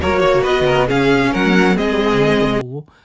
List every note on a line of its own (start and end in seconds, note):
0.00 0.46 A#3
0.00 0.87 F#4
0.00 0.19 A#4
0.00 0.43 C#5
0.19 0.41 C#5
0.41 0.90 B3
0.41 0.63 B4
0.41 0.87 D#5
0.65 0.87 A#4
0.87 1.75 C#4
0.87 1.34 C#4
0.87 1.31 G#4
0.87 1.33 F5
1.32 1.77 F#3
1.32 1.76 A#4
1.32 1.77 F#5
1.75 2.61 G#3
1.75 2.61 C4
1.75 2.61 G#4
1.75 2.61 D#5